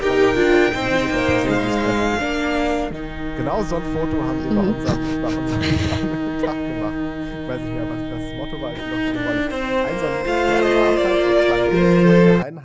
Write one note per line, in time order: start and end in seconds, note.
0.00 0.35 D#4
0.00 0.34 G4
0.00 0.73 A#4
0.00 1.48 G5
0.34 0.71 D4
0.34 0.71 F4
0.71 1.09 C4
0.71 2.17 D#4
0.71 2.19 C5
1.09 1.46 A#3
1.48 2.20 G#3
1.48 2.91 F5
2.18 2.90 A#3
2.18 2.92 D4
2.18 9.50 A#4
2.90 8.75 D#3
2.90 10.24 D#4
2.90 10.23 G5
8.78 9.14 D#4
9.14 9.50 D4
9.50 9.87 C4
9.50 11.33 C5
9.88 10.25 A#3
10.24 10.97 A3
10.24 12.43 F4
10.24 10.61 F5
10.61 10.96 D#5
10.96 11.70 A#3
10.96 11.69 D5
11.38 12.04 A#4
11.71 12.43 F3
11.71 12.43 C5
12.04 12.40 A4